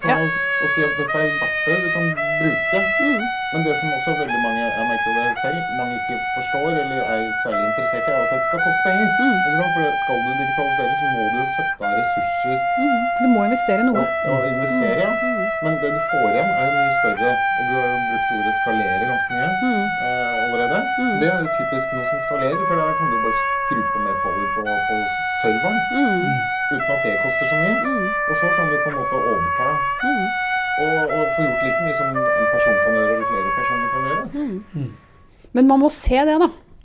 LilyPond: \new Staff \with { instrumentName = "trumpet" } { \time 4/4 \tempo 4 = 56 cis''4 dis''4 e''4 fis''4 | gis''4 fis''2 e''4 | fis''4 g''2 f''4~ | f''4 e''2 f''4 |
g''2 fis''2 | e''4 cis''2 fis''4~ | fis''4 e''4 d''4 cis''4 | fis''4 e''4 d''4 cis''4 | }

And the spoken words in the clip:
Sånn Ja. å, å si at dette er et verktøy du kan bruke. Mm. Men det som også veldig mange jeg merker det selv, mange ikke forstår eller er særlig interessert i, er at det skal koste penger. Mm. Ikke sant? For skal du digitalisere, så må du jo sette av ressurser Mm. Du må investere noe. og, og investere. ja. Mm. Men det du får igjen, er jo mye større. Og du har jo brukt ordet skalere ganske mye Mm. eh, allerede. Mm. Det er jo typisk noe som skalerer, for der kan du jo bare skru på mer power på, på serveren. Uten at det koster så mye. Mm. Og så kan du på en måte overta Mm. og, og få gjort like mye som en person kan gjøre, eller flere personer kan gjøre. Mm. Mm. Men man må se det, da.